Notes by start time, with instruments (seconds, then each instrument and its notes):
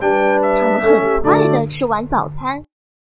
0.00 tuba G3, trombone D4, horn B4, trumpet G5
0.42 trumpet E5
0.82 tuba A3, trombone C#4, horn A4
1.02 horn G4
1.21 tuba D3, trombone A3, horn F#4, trumpet D5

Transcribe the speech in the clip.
他们很快的吃完早餐，